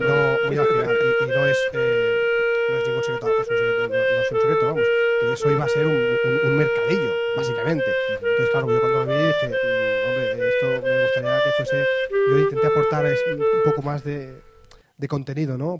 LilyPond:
\new Staff \with { instrumentName = "clarinet" } { \time 4/4 \tempo 4 = 139 ais'4~ ais'16 a'8. ais'4 c''4 | ais'2.~ ais'8 a'8 | ais'4 c''4 a'4 ais'4~ | ais'8 a'8 ais'2.~ |
ais'2 c''4 ais'4 | a'4 d''4 c''2 | b'4 c''4 d''4 c''4 | g'4 a'4 b'4 a'4 | }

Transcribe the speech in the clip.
No, muy al final. Y, y no es. eh, no es ningún secreto, es un secreto, no, no es un secreto, vamos, que eso iba a ser un, un- un mercadillo, básicamente. Entonces, claro, yo cuando lo vi dije, mm, hombre, esto me gustaría que fuese, yo intenté aportar un poco más de, de contenido, ¿no?